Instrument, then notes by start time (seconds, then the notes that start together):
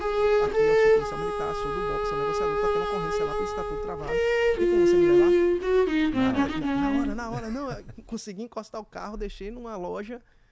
viola
0.00 G#4
0.53 A4
1.00 G#4
4.07 A#4
4.57 F4
5.61 F#4
5.87 D#4
6.13 C4
6.34 C#4
6.49 D#4
6.61 C#4